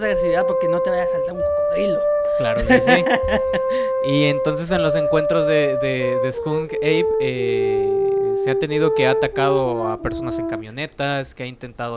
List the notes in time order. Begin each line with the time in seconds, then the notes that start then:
0.00 C5
1.33 D5
2.65 C5
4.68 D5
5.99 C5
6.33 A#4
6.67 A4
7.34 G4
8.67 A4
9.32 G4
9.65 F4
9.99 E4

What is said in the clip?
de agresividad porque no te vaya a saltar un cocodrilo. Claro que sí. y entonces en los encuentros de, de, de Skunk Ape eh, se ha tenido que ha atacado a personas en camionetas, que ha intentado